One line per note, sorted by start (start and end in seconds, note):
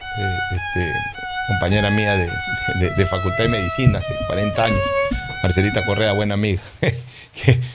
0.00 0.56 F#5
0.56 1.13 G#5
1.14 1.70 F#5
1.70 2.26 G#5
2.26 2.83 F#5
2.83 3.97 E5
4.00 4.55 D#5
4.55 5.11 C#5
5.11 6.26 F#5